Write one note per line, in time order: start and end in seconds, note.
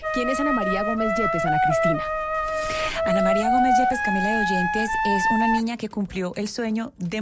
0.01 0.96 D#5
0.96 1.45 E5
1.45 1.70 F#5
1.70 1.93 E5
1.93 2.91 D#5
2.94 3.42 E5
3.42 3.90 F#5
3.90 4.86 G#5
4.86 5.59 A5